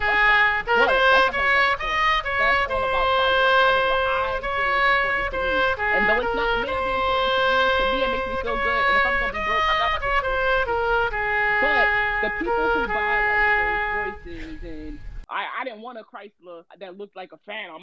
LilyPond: \new Staff \with { instrumentName = "oboe" } { \time 4/4 \tempo 4 = 135 gis'4. ais'8 c''4 cis''4 | dis''4 cis''4 c''2~ | c''2 cis''2 | c''4 gis'4 ais'4 c''4~ |
c''2. cis''4~ | cis''4 dis''4. cis''8 c''4 | ais'4 gis'2. | ais'4 gis'2. | }